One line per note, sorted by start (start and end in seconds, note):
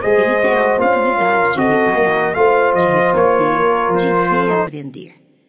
0.00 0.80 G#3
0.00 0.41 G#4
0.00 1.17 C5
0.00 0.79 D#5
0.42 0.78 F#4
0.78 1.56 C#4
0.78 1.56 F4
0.78 1.58 F5
1.17 1.56 A#4
1.56 1.94 C4
1.56 2.34 F#4
1.56 1.95 A4
1.56 2.34 D#5
1.94 2.33 A#3
1.94 2.36 A#4
2.34 2.73 A3
2.34 4.48 F4
2.34 3.51 C5
2.34 2.73 F5
2.73 3.12 F3
2.73 3.13 D#5
3.13 3.88 A#3
3.13 3.93 C#5
3.51 4.29 A#4
3.88 4.66 F3
3.94 4.68 C5
4.29 4.68 A4
4.48 4.67 D#4